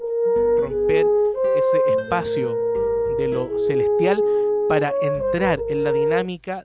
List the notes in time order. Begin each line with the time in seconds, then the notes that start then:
0.00 A#4
0.68 G#4
1.34 C5
2.08 A#4
3.47 G#4
4.86 C#5
5.19 C5
5.38 B4
5.57 A#4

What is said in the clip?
romper ese espacio de lo celestial para entrar en la dinámica